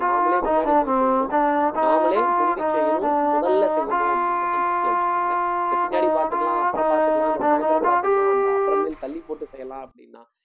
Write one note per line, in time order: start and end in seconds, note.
0.00 0.43 F4
0.44 0.64 D#4
0.64 0.86 D4
0.86 1.28 C4
1.31 1.74 D4
1.75 2.14 D#4
2.14 2.57 F4
2.58 3.01 D#4
3.01 3.44 D4
3.44 3.87 D#4
3.90 5.91 F4
5.91 6.31 D#4
6.31 6.74 F4
6.75 7.39 D#4
7.41 7.60 D4
7.60 7.82 D#4
7.83 8.03 F4
8.03 8.89 G4